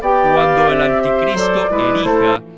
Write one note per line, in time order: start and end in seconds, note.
0.00 0.66 B3
0.00 1.35 G4
0.00 1.02 D5
0.00 0.36 G5
0.36 0.68 F5
0.66 1.33 C4
0.66 1.36 E5
1.02 1.70 C5
1.33 1.67 F#3
1.33 1.69 A4
1.33 2.04 D5
1.70 2.03 G#3
1.70 2.36 E4
1.70 2.05 B4
2.03 2.36 A3
2.03 2.36 A4
2.03 2.36 C5